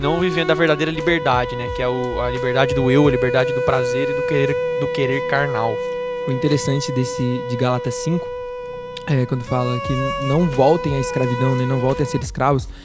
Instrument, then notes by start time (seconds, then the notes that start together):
violin
0.01 F#4
0.94 B4
9.46 C#5
10.38 B4